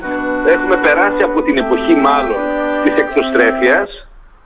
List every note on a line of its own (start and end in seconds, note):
0.00 0.78 B2
0.00 1.56 D4
0.00 1.54 F#4
0.00 1.54 B4
0.79 1.56 B3
1.54 2.33 A3
1.54 2.33 C4
1.54 3.85 G4
1.54 2.31 E5
2.32 3.08 B3
2.32 3.10 D4
2.32 3.09 D5
3.08 3.85 C4
3.08 3.85 E5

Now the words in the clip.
έχουμε περάσει από την εποχή μάλλον της εξωστρέφειας